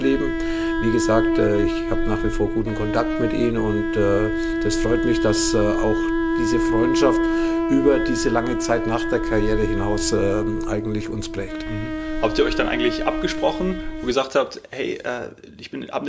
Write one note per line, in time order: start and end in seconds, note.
0.00 2.64 E4
2.64 3.53 D#4
3.53 11.45 E4
11.45 14.10 D#4